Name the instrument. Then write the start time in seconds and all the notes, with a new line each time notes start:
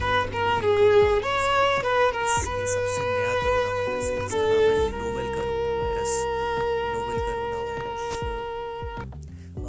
violin
0.00 B4
0.32 A#4
0.61 G#4
1.22 C#5
1.83 B4
2.12 A#4
2.45 B4
4.30 A4
4.91 A#4